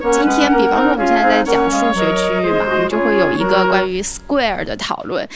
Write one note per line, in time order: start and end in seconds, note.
0.00 0.25 A#3
0.00 0.71 C#4
0.00 0.24 C#5
0.00 0.95 F#5
0.25 0.49 G#3
0.25 0.50 B4
0.50 0.74 A#3
0.50 0.98 A#4
0.71 0.95 C4
0.71 0.95 D#4
0.95 1.20 C#4
0.95 1.21 F4
0.95 1.45 G#4
0.95 1.44 F5
1.21 1.45 C4
1.21 1.45 D#4
1.45 1.70 A#3
1.45 1.93 C#4
1.45 2.41 C#5
1.45 1.69 F#5
1.70 1.94 G#3
1.70 1.95 F5
1.94 2.42 F#3
1.94 2.43 A#4
1.94 2.89 D#5
2.43 2.91 G#3
2.43 2.67 G#4
2.43 2.90 C5
2.67 2.89 F#4
2.89 3.39 C#3
2.89 3.37 F4
2.89 3.39 G#4
2.89 3.85 C#5
3.39 3.87 F#3
3.39 3.87 F#4
3.39 3.87 A#4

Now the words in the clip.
今天，比方说我们现在在讲数学区域嘛，我们就会有一个关于 square 的讨论。